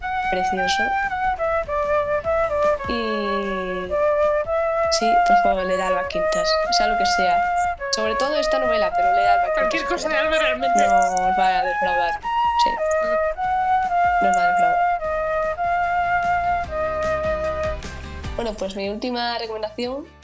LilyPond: \new Staff \with { instrumentName = "flute" } { \time 4/4 \tempo 4 = 108 fis''4 g''4 fis''8 e''8 d''4 | e''8 d''8 cis''2 d''4 | e''4 f''4 cis''4 dis''4 | f''2 cis''4 dis''4 |
f''4 dis''8 cis''8 dis''4 f''4 | fis''4 gis''4 ais''4 dis''4 | fis''4 f''2 dis''4 | f''2 dis''2 | }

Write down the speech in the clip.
precioso. Y sí, por favor, leer Alba Quintas, sea lo que sea. Sobre todo esta novela, pero leer Alba Quintas. Cualquier cosa de Alba realmente. No os va a defraudar. Sí. Nos va a defraudar. Bueno, pues mi última recomendación